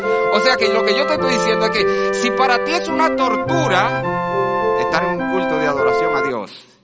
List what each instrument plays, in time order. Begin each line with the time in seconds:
0.00 tuba A3, trombone F4, horn C5, trumpet F5
0.57 tuba G3, trombone G4, trumpet E5
1.16 tuba F3, trombone A4, trumpet D5
1.76 tuba G3, trombone G4, horn B4
2.87 tuba C4, horn C5, trumpet E5
3.17 trombone F4, trumpet F5
3.45 tuba C3, trombone E4, trumpet G5
4.02 tuba F3, trombone F4, trumpet A5
4.32 tuba G3
4.60 tuba A3
4.90 tuba F3
5.17 tuba C4, trombone E4, trumpet G5
5.75 tuba A3, trombone F4, trumpet F5